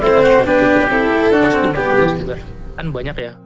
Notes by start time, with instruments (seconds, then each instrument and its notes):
0.00 tuba A3, cello C4, oboe E4, violin C5
0.22 oboe F#4
0.44 tuba B3, cello D4, oboe G4, violin B4
0.88 tuba C4, cello E4, violin A4
1.09 tuba A3
1.30 tuba D4, cello D4, oboe F#4
1.52 cello C4
1.74 tuba G3, cello B3, oboe G4, violin G4
1.98 tuba E3